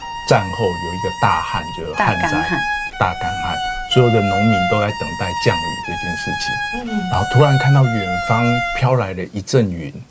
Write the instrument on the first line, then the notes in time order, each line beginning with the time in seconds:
violin
0.00 A#5
1.93 G#5
2.92 F#5
3.90 F5
4.88 A#5
5.83 G#5
6.87 F#5
7.82 F5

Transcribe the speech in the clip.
战后有一个大旱，就是旱灾、大干旱，所有的农民都在等待降雨这件事情。嗯，然后突然看到远方飘来了一阵云，